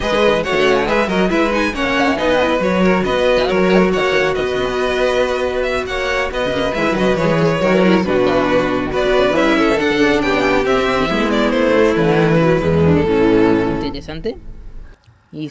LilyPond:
<<
  \new Staff \with { instrumentName = "violin" } { \time 4/4 \tempo 4 = 138 dis''4 fis''4 e''8 dis''8 e''8 gis''8 | fis''4 dis''4 cis''4 dis''4 | cis''4 fis''4 dis''2~ | dis''4 e''8 fis''4 dis''4 e''8 |
dis''8 cis''2 b'4.~ | b'8 d''4 e''4 fis''4 g''8~ | g''8 e''4. d''8 c''4 b'8~ | b'4.~ b'16 a'2~ a'16 | }
  \new Staff \with { instrumentName = "violin" } { \time 4/4 b'4 cis''4 b'8 ais'8 b'4 | cis''4 b'4. ais'8 b'4 | ais'4 cis''4 b'2~ | b'4. cis''4 b'4.~ |
b'4. ais'4 fis'4.~ | fis'8 b'4. a'4. g'8~ | g'4. e'2~ e'8~ | e'4. d'8 cis'2 | }
  \new Staff \with { instrumentName = "viola" } { \time 4/4 gis'4 fis'4 gis'8 fis'8 e'8 dis'8 | cis'4 dis'8 e'8 fis'2~ | fis'1~ | fis'2.~ fis'8 e'8 |
fis'8 gis'4 fis'8 e'8 d'4.~ | d'8 fis'4 e'4 d'4.~ | d'8 c'4 b4. a4~ | a8 fis8 gis4 e2 | }
  \new Staff \with { instrumentName = "cello" } { \time 4/4 gis4 a4 gis8 fis8 gis4 | ais4 b4 fis4 b4 | fis4 ais4 b2~ | b4. ais4 b8 ais8 gis8 |
fis8 e4 fis4 b,4.~ | b,8 b4 cis'4 d'4 b8~ | b8 c'4 gis4 a4 e8~ | e4 e,4 a,2 | }
>>